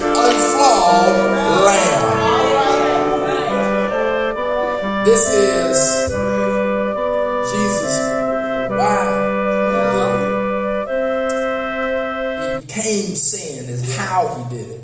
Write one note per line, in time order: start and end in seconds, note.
0.00 0.83 D4
0.00 0.86 F4
0.00 0.84 A4
0.00 1.73 D5
0.84 1.73 G3
0.84 2.60 E4
0.84 1.71 A#4
1.73 2.60 A3
1.73 3.47 A4
1.73 2.60 C#5
2.60 3.47 D3
2.60 3.45 F#4
2.60 5.21 D5
3.45 3.91 G3
3.45 12.58 G4
3.45 3.89 B4
3.89 4.34 A3
3.89 4.33 C5
4.34 4.78 B3
4.34 5.64 D5
4.81 5.24 G3
5.22 6.11 C4
5.22 6.09 E5
5.68 6.08 C5
6.08 6.94 G3
6.08 6.94 B4
6.08 7.82 D5
6.94 7.81 B3
6.94 8.24 D5
7.81 8.67 C4
7.81 8.69 E5
8.27 8.69 C5
8.67 10.85 G3
8.67 10.86 B4
8.67 10.86 D5
10.86 12.60 C4
10.86 12.60 C5
10.86 12.60 E5